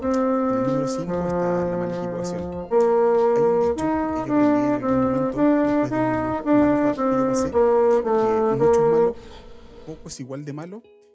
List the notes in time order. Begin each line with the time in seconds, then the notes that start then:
0.00 C4
1.06 F3
2.70 A#3
3.75 D#4
4.27 D4
4.80 C4
5.35 D4
5.89 D#4
6.44 D4
6.96 C4
7.52 A#3
8.03 A3
8.58 A#3